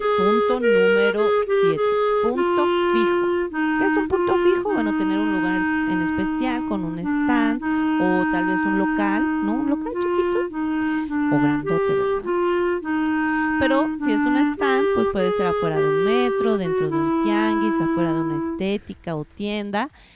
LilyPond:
\new Staff \with { instrumentName = "clarinet" } { \time 4/4 \tempo 4 = 103 gis'4 ais'4 gis'8 g'8 gis'4 | f'2 dis'4 f'4 | dis'1 | d'4 dis'2.~ |
dis'4 f'4 dis'4 d'4 | g'4 f'4 dis'2 | d'4 g'4 gis'4 g'4~ | g'8 fis'8 e'2. | }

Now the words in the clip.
Punto número siete. Punto fijo. ¿Qué es un punto fijo? Bueno, tener un lugar en especial con un stand o tal vez un local, ¿no? Un local chiquito o grandote, ¿verdad? Pero si es un stand, pues puede ser afuera de un metro, dentro de un tianguis, afuera de una estética o tienda.